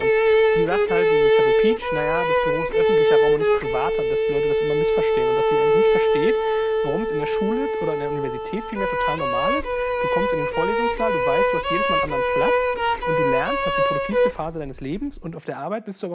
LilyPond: \new Staff \with { instrumentName = "violin" } { \time 4/4 \tempo 4 = 134 a'4. gis'8 a'2 | b'2 a'4. gis'8 | a'1~ | a'1~ |
a'2.~ a'8 b'8~ | b'8 cis''4 b'2 ais'8~ | ais'8 b'4. cis''4 b'4~ | b'8 ais'8 b'4 cis''4. b'8 | }